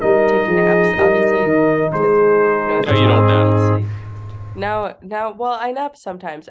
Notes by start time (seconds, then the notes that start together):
0.00 G3 D#4 A#4 D#5
0.46 F3 G#4
0.96 G3 A#4
1.43 D#3
1.92 G#3 G#4 C5
2.85 G#2 C4 D#4 G#4